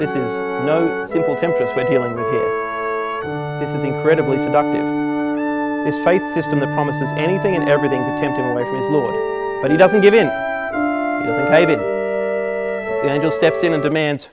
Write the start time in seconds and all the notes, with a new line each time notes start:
0.00 F#3 C#4 A4 F#5
1.07 G#3 B3 B4 E5
2.15 A3 E4 A4 C#5
3.21 D3 D4 F#5
4.29 D4
5.36 A5
6.42 D3 D5
6.99 E4
7.52 D4 F#4
8.57 G3 G4 A#5
9.09 A3
9.64 B3 G5
10.17 C#4 E4 E5
10.72 D4 F4 F5
11.25 A4 D5
11.77 G3 A#4 E5
12.83 A3 A4 C#5
13.40 G4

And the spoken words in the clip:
this is no simple temptress we're dealing with here. This is incredibly seductive. This faith system that promises anything and everything to tempt him away from his Lord. But he doesn't give in, he doesn't cave in. The angel steps in and demands,